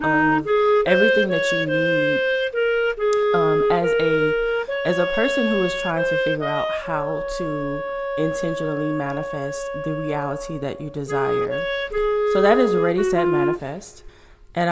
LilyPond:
\new Staff \with { instrumentName = "clarinet" } { \time 4/4 \tempo 4 = 141 dis'4 gis'4 c''4 cis''4 | c''2 ais'4 gis'4~ | gis'4 ais'2 cis''4~ | cis''2 c''4 dis''4 |
cis''1~ | cis''1~ | cis''2 gis'4 cis''4 | gis'2~ gis'8 fis'8 f'4 | }